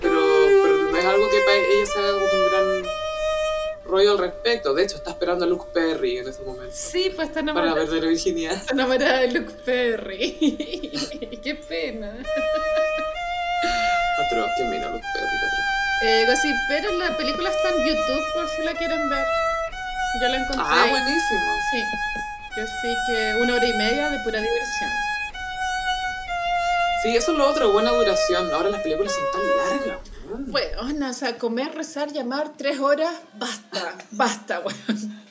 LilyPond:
\new Staff \with { instrumentName = "violin" } { \time 4/4 \tempo 4 = 64 g'4 c''4 d''4 dis''4 | d''1~ | d''1~ | d''4 dis''4 f''2 |
g''2 dis''2 | e''4 fis''4 gis''2 | fis''2 gis''4 fis''4 | f''4 dis''2 cis''4 | }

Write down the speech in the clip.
Pero, pero no es algo que para ella se haga como un gran rollo al respecto. De hecho, está esperando a Luke Perry en ese momento. Sí, pues está Para enamorada, perder la virginidad. está enamorada de Luke Perry. Qué pena. Atroz, que mira Luke Perry, que atroz. Eh, Gossip, pero la película está en YouTube por si la quieren ver. Yo la encontré. Ah, ahí. buenísimo. Sí. Que sí, que una hora y media de pura diversión. Sí, eso es lo otro, buena duración. Ahora las películas son tan largas. weón. Bueno, o sea, comer, rezar, llamar, tres horas, basta, basta, weón.